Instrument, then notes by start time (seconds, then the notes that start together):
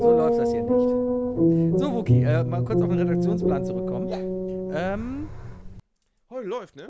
tuba
0.00 A#3
0.67 B3
1.37 E3
1.71 F#3
2.07 B2
2.72 F3
3.43 F#3